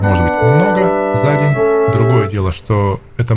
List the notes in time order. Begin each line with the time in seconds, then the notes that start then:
0.00 B3 D4 B4 F#5
0.37 A3
0.76 G3 E5
1.52 A3 C#4 A4
1.91 G4